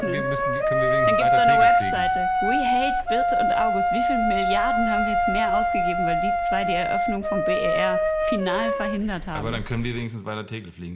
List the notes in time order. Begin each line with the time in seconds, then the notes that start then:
0.00 C#5
0.60 D#5
1.19 F5
1.79 F#5
3.05 F5
7.20 D#5
8.38 C#5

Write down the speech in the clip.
können wir, müssen, können wir Dann wenigstens gibt es eine Tegel fliegen. Webseite. We hate Birte und August. Wie viele Milliarden haben wir jetzt mehr ausgegeben, weil die zwei die Eröffnung vom BER final verhindert haben? Aber dann können wir wenigstens weiter Tegel fliegen.